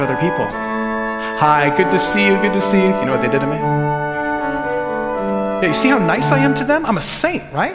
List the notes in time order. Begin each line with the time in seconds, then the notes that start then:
0.00 B3 D4 B4 G#5
0.51 A3 E4 C#5 A5
1.53 D4 A4 F#5
1.79 C#4
2.04 B3 B4
2.31 A3
2.58 G3 E5
3.07 A3 C#4 A4
3.59 D3 D4 F#5
4.11 D4
4.38 C#4
4.61 B3 B4
4.88 A3
5.13 G3 E5
5.63 A3 C#4 A4
6.16 D3 A3 F#5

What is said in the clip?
other people. Hi, good to see you, good to see you. You know what they did to me? Yeah, you see how nice I am to them? I'm a saint, right?